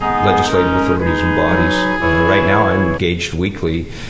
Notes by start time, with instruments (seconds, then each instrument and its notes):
0.00 bassoon G#3, clarinet B3, oboe D#4, flute G#4
0.46 clarinet C#4, flute A#4
0.98 clarinet D#4, oboe G#4, flute B4
1.50 bassoon F#3
1.98 bassoon E3, clarinet E4, flute C#5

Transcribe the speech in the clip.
legislative authorities and bodies. Uh, right now, I'm engaged weekly